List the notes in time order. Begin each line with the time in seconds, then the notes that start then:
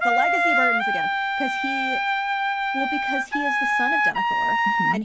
0.00 F5
0.80 G5
3.31 G#5
4.14 A#5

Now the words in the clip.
the legacy burdens again because he well because he is the son of Denethor Mhm. and